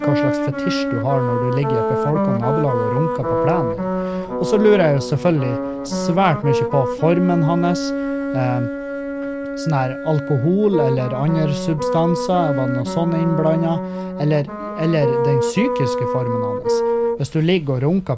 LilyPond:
\new Staff \with { instrumentName = "bassoon" } { \time 4/4 \tempo 4 = 112 d'4 cis'4 b4 a4 | g8 a8 b4 e4 fis4 | b,2 cis4 fis8 gis8 | ais8 b8 cis'2.~ |
cis'1 | ais8 gis8 fis4 b4 cis'4 | fis2. gis4 | ais4 b2 ais4 | }